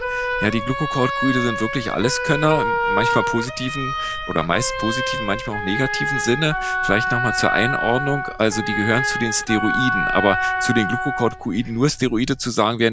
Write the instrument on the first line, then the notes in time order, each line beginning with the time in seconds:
oboe
0.00 B4
0.48 C#5
1.99 B4
2.48 A#4
3.47 D#5
4.51 C5
5.50 G#4
6.49 F#4
8.50 G#4
9.47 F#4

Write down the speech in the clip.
Ja, die Glucocorticoide sind wirklich Alleskönner, manchmal positiven oder meist positiven, manchmal auch negativen Sinne. Vielleicht nochmal zur Einordnung. Also die gehören zu den Steroiden, aber zu den Glucocorticoiden nur Steroide zu sagen, wäre